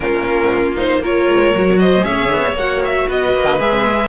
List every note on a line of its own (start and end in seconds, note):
0.00 1.27 A#3
0.00 0.76 C#4
0.00 1.02 F4
0.00 0.76 A#4
0.76 1.01 D#4
0.76 1.03 C5
1.02 1.54 F4
1.02 1.79 A#4
1.02 1.79 C#5
1.28 1.54 G#3
1.54 2.04 F#3
1.54 2.01 F#4
1.79 2.06 C5
1.79 2.04 D#5
2.01 2.29 C#4
2.01 2.52 G#4
2.01 3.07 C#5
2.01 2.55 E5
2.31 2.53 B3
2.53 3.05 A#3
2.53 3.59 F#4
2.53 2.83 F#5
2.84 3.10 E5
3.07 3.34 B3
3.07 4.07 B4
3.07 3.60 D#5
3.34 3.59 A#3
3.59 4.07 G#3
3.59 4.07 G#4
3.59 4.07 E5